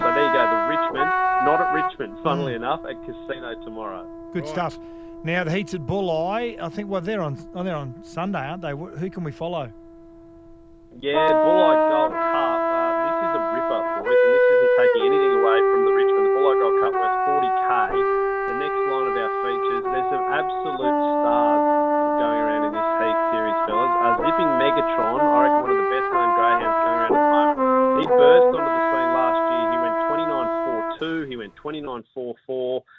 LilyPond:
\new Staff \with { instrumentName = "trombone" } { \time 4/4 \tempo 4 = 62 e'4 fis'4 e'2~ | e'1~ | e'2.~ e'8 dis'8~ | dis'8 e'2 b'4 g'8~ |
g'4. fis'4 g'4.~ | g'8 fis'4 d'2 e'8~ | e'8 f'8 e'4 d'8 g'8 f'8 e'8 | d'8 c'8 b8 e'2~ e'8 | }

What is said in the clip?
So there you go, the Richmond, not at Richmond, funnily enough, at Casino tomorrow. Good stuff. Now the heats at Bulli. I think well they're on oh, they're on Sunday, aren't they? Who can we follow? Yeah, Bulli Gold Cup. Uh, this is a ripper, boys, and this isn't taking anything away from the Richmond. The Bulli Gold Cup worth 40k. The next line of our features, there's some absolute stars going around in this heat series, fellas. Uh, Zipping Megatron, I reckon one of the best named greyhounds going around at the moment. He burst onto the scene last year. He went 29.42. He went 29.44